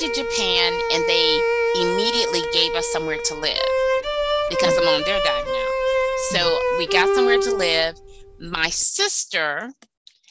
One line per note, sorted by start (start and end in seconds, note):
0.00 3.54 A#4
3.55 4.02 C5
4.03 4.50 D5
4.52 4.98 C5
4.98 5.45 D5
5.45 6.39 C5
6.40 6.86 B4
6.86 7.81 G4